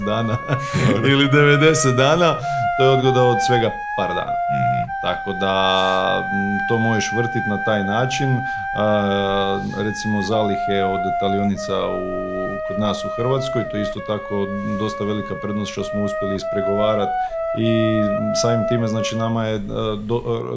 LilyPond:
\new Staff \with { instrumentName = "flute" } { \time 4/4 \tempo 4 = 99 cis''2 dis''2 | f''4 g''4 gis''4 f''4 | g''1~ | g''1 |
gis''4 f''2 dis''4~ | dis''2 e''8 dis''8 cis''4~ | cis''2 dis''4 e''4 | fis''8 e''8 dis''4 e''4 cis''4 | }